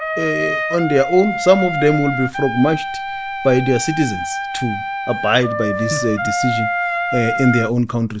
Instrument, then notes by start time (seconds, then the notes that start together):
trumpet
0.00 D#5
0.78 F5
2.33 G5
5.41 D5
6.17 F5